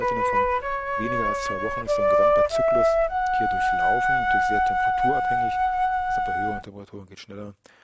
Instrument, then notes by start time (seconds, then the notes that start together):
flute
0.00 B4
0.61 C#5
1.86 D5
2.49 E5
3.08 F#5